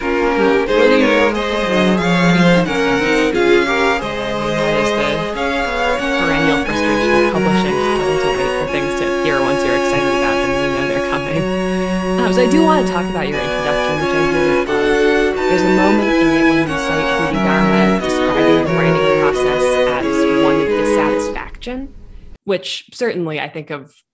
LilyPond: <<
  \new Staff \with { instrumentName = "violin" } { \time 4/4 \tempo 4 = 90 ais'4 c''8 cis''8 dis''4 f''4 | fis''4 f''4 dis''2 | f''4 fis''4 gis''4 ais''4~ | ais''4 gis''2.~ |
gis''4 ais''2. | gis''2 fis''4 a''4 | gis''4 fis''4 e''4 dis''4 | cis''4 dis''4 cis''4 b'4 | }
  \new Staff \with { instrumentName = "violin" } { \time 4/4 f'8 g'8 gis'8 ais'8 c''4 cis''8 c''8 | ais'4 gis'8 ais'8 c''2 | cis''2 b'4 ais'8 b'8 | cis''1~ |
cis''1 | d''4 cis''8 b'8 a'4 b'4~ | b'4 cis''4 ais'4 fis'8 gis'8 | ais'4 b'4 gis'2 | }
  \new Staff \with { instrumentName = "viola" } { \time 4/4 cis'4 dis'4 gis'2 | cis'8 dis'8 f'8 g'8 gis'2~ | gis'4 cis'4 dis'8 f'8 fis'4~ | fis'4 f'2.~ |
f'4 fis'2.~ | fis'4 f'4 fis'2 | e'4 cis'2 dis'8 e'8 | fis'2 e'4 dis'4 | }
  \new Staff \with { instrumentName = "cello" } { \time 4/4 ais4 gis4. fis8 f4 | ais8 c'8 cis'4 gis2 | cis'8 b8 ais4 gis4 fis8 gis8 | ais8 b8 cis'2.~ |
cis'4 fis2. | b4 cis'4 d'4 dis'4 | e'4 ais4 fis4 b4 | e8 dis8 b4 cis'4 gis4 | }
>>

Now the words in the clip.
it come out earlier. I don't know. How do you plan these things? Yeah. Yeah, I mean that is the perennial frustration of publishing, just having to wait for things to appear once you're excited about them and you know they're coming. Um, so I do want to talk about your introduction, which I really loved. There's a moment in it when you cite Darma describing the writing process as one of dissatisfaction, which certainly I think of